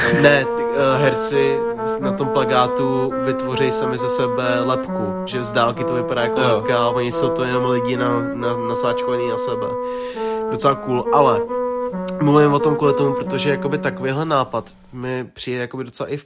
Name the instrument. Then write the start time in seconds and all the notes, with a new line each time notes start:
bassoon
0.00 A#2
0.42 A#3
0.87 A3
1.31 A#3
1.76 A3
2.00 G3
2.19 A3
2.63 B3
3.09 C4
3.51 A3
3.96 B3
4.41 C4
4.86 F#3
5.30 G#3
5.74 E3
6.17 A3
6.60 B3
7.09 E3
7.49 B3
7.92 C#4
8.39 B3
10.14 A3
10.61 G#3
11.03 A#3
11.46 B3
11.91 F#3
12.33 G#3
12.58 A#3
12.80 B3
13.24 F#3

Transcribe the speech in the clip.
ne, ty, uh, herci na tom plagátu vytvoří sami ze sebe lepku, že z dálky to vypadá jako Jo. lepka a oni jsou to jenom lidi na, na, nasáčkovaný na sebe. Docela cool, ale mluvím o tom kvůli tomu, protože jakoby takovýhle nápad mi přijde jakoby docela i v